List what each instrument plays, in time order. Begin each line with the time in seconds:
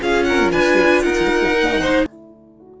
0.00 cello C#4, viola F4, violin G#4 F5
0.23 violin A#4 F#5
0.51 cello D4, violin B4 G#5
1.01 cello D#4, violin A#4 F#5
1.54 viola D#4
1.80 violin C5